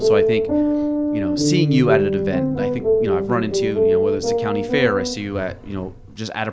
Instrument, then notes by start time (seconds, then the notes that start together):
tuba
0.00 A3
0.48 D4
1.37 D3
1.86 G3
2.32 C4
2.55 B3
2.83 A3
3.05 G3
3.27 F#3
3.50 G3
3.74 A3
4.23 A#3
4.69 B3